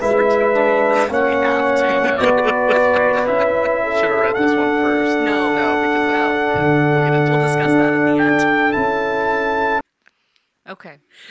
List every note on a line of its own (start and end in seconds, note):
0.00 1.09 G#3
0.00 0.53 E4
0.00 1.09 B4
0.00 1.10 E5
0.53 1.08 D4
1.09 2.18 A#3
1.09 2.19 C#4
1.09 2.19 C#5
1.09 2.17 F#5
2.17 3.27 B3
2.17 3.27 F#4
2.17 3.82 B4
2.17 3.26 D5
3.27 4.36 C#4
3.27 4.36 E4
3.27 4.34 E5
3.83 9.81 A4
4.34 6.54 D4
4.34 8.72 D4
4.34 8.16 F#5
6.55 7.64 D3
7.65 8.74 D4
8.17 8.72 G5
8.72 9.81 C#4
8.72 9.81 E4
8.72 9.81 A5